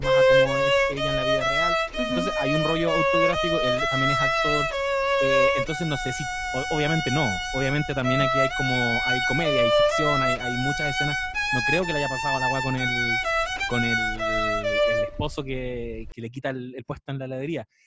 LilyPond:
\new Staff \with { instrumentName = "violin" } { \time 4/4 \tempo 4 = 127 c''4 cis''4 dis''4 e''4 | dis''2 cis''4 dis''4 | e''2 cis''2 | fis''1~ |
fis''4 e''4 fis''2 | d''4 e''4 fis''2 | gis''4 a''2 fis''4 | e''8 fis''16 g''16 fis''4 e''4 d''4 | }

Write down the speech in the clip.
más a cómo es ella en la vida real. Entonces hay un rollo autobiográfico, él también es actor, eh, entonces no sé si, obviamente no, obviamente también aquí hay como, hay comedia, hay ficción, hay, hay muchas escenas, no creo que le haya pasado a la agua con el con el, el esposo que, que, le quita el, puesto en la heladería,